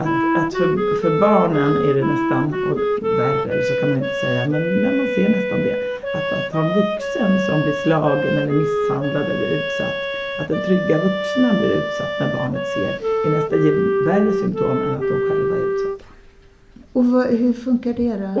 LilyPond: \new Staff \with { instrumentName = "clarinet" } { \time 4/4 \tempo 4 = 120 e'4 fis'8 gis'8 a'4 gis'4 | e'4 fis'8 gis'8 a'4 b'4 | cis''4 b'2. | cis''4 dis''4 cis''2 |
c''4 gis'4 cis''2~ | cis''4 d''2.~ | d''4 cis''4 a'4 g'4~ | g'4 a'4 g'2 | }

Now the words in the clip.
Att, att för, för barnen är det nästan, och värre, eller så kan man inte säga, men, men man ser nästan det. Att, att ha en vuxen som blir slagen eller misshandlad eller utsatt, att den trygga vuxna blir utsatt när barnet ser, är nästan värre symptom än att de själva är utsatta. Och vad, hur funkar det då?